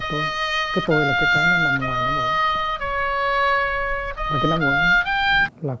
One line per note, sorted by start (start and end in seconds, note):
0.00 0.89 D#5
0.90 1.79 F5
1.80 2.79 D#5
2.79 4.13 C#5
4.16 4.60 D#5
4.60 5.05 F5
5.05 5.49 G5